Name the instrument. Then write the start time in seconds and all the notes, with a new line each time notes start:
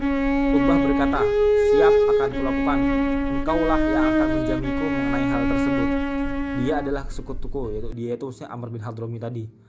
viola
0.00 C#4
1.15 G#4
2.31 C#4
3.46 D#4
4.62 C#4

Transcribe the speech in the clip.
Utbah berkata, siap akan kulakukan. Engkaulah yang akan menjaminku mengenai hal tersebut. Dia adalah sekutuku, yaitu dia itu Amr bin Hadrami tadi.